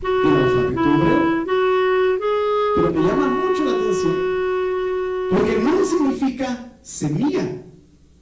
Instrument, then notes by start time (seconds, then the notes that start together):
clarinet
0.02 F#4
0.73 E4
1.45 F#4
2.18 G#4
2.93 F#4